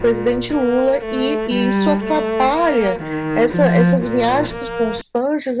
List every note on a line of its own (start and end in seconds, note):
0.00 0.49 A#2
0.52 1.01 A#3
1.01 1.50 A3
1.50 2.00 G3
2.00 2.50 A3
2.50 2.99 A#3
2.99 3.49 D#3
3.53 4.00 F3
4.00 4.50 A#2
4.50 5.00 A#3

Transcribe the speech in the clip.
presidente Lula, e, e isso atrapalha, essa, essas viagens constantes